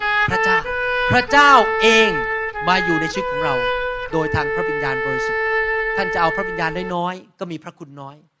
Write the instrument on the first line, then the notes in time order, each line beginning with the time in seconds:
oboe
0.00 G#4
0.30 A4
0.64 B4
1.28 A4
2.53 G#4
3.13 B4
4.10 A4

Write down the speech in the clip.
พระเจ้าพระเจ้าเองมาอยู่ในชีวิตของเราโดยทางพระวิญญาณบริสุทธิ์ท่านจะเอาพระวิญญาณน้อยๆก็มีพระคุณน้อย